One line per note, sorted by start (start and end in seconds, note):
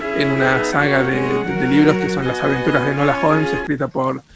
0.00 0.37 C#4
0.00 0.38 E4
0.00 0.75 G#4
0.00 0.72 E5
0.37 0.74 B3
0.37 0.73 D#4
0.72 1.11 A#3
0.72 1.44 C#4
0.72 1.11 F#4
0.72 2.18 F#5
1.11 1.45 G#3
1.11 1.46 G#4
1.44 2.18 F#3
1.44 2.91 F#4
1.44 2.19 A#4
2.21 2.93 B3
2.21 2.95 D#5
2.21 3.67 G#5
2.91 3.66 C#4
2.91 3.64 F4
2.91 3.28 C#5
3.28 3.64 G#4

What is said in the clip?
en una saga de, de libros que son Las aventuras de Nola Holmes, escrita por